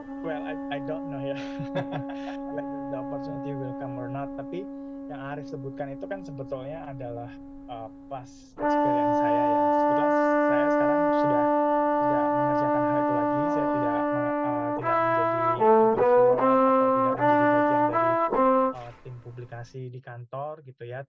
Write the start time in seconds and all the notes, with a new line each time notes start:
0.00 C#4
8.58 D4
14.82 E4
15.58 A3
15.98 B3
16.39 C4
17.17 D4
17.91 E4
18.35 C4